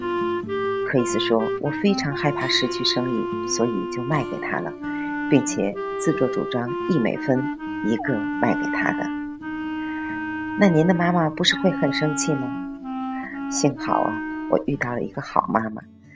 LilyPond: \new Staff \with { instrumentName = "clarinet" } { \time 4/4 \tempo 4 = 131 f'4 g'4 f'4 g'8 dis'8 | c'8 f'2.~ f'8~ | f'2~ f'8 d'4.~ | d'8 g'2 f'4 dis'8 |
d'8 dis'4 d'2~ d'8~ | d'8 dis'2.~ dis'8~ | dis'4 cis'2. | c'4 cis'4 dis'2 | }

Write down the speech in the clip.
克里斯说：“我非常害怕失去生意，所以就卖给他了。”并且自作主张一美分一个卖给他的，那您的妈妈不是会很生气吗？幸好啊，我遇到了一个好妈妈，